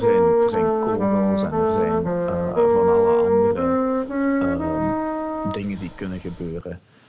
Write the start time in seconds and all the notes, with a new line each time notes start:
0.00 A#3
0.50 A3
0.98 G3
1.50 A3
2.04 F3
2.54 A#3
3.55 C4
4.08 C#4
4.58 D#4